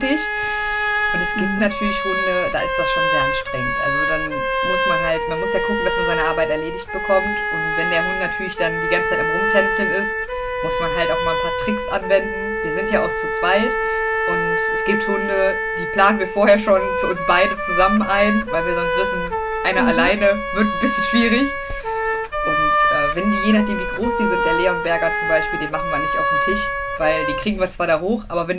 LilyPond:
\new Staff \with { instrumentName = "oboe" } { \time 4/4 \tempo 4 = 70 gis'2 cis''4 c''4 | cis''4 c''4 ais'2 | gis'2 a'2 | b'2 a'2~ |
a'2.~ a'8 b'8 | cis''8 d''8 cis''8 b'4 a'8 b'8 cis''8~ | cis''4. a'8 d''4 cis''8 b'8 | ais'4 gis'4 cis''4. c''8 | }